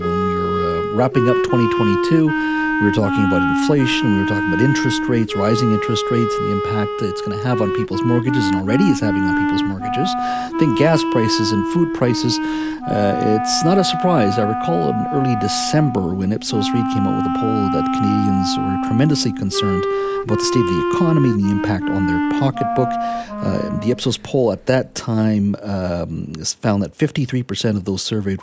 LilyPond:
\new Staff \with { instrumentName = "clarinet" } { \time 4/4 \tempo 4 = 80 gis'4. fis'8 f'4 dis'4 | cis'4 dis'2 gis'4~ | gis'2 fis'8 e'8 d'8 cis'8 | d'4 b4 e'2 |
dis'4 b2.~ | b2 c'2~ | c'2 g'4 f'4~ | f'8 dis'8 d'4 ais4 gis4 | }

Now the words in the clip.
When we were uh, wrapping up 2022, we were talking about inflation, we were talking about interest rates, rising interest rates, and the impact that it's going to have on people's mortgages, and already is having on people's mortgages. Think gas prices and food prices, uh, it's not a surprise. I recall in early December when Ipsos Reid came out with a poll that Canadians were tremendously concerned about the state of the economy and the impact on their pocketbook. Uh, the Ipsos poll at that time uh, um, found that 53% of those surveyed